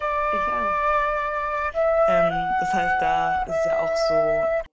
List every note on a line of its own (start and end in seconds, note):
0.00 1.73 D5
1.73 2.30 E5
2.30 3.45 F#5
3.48 4.63 E5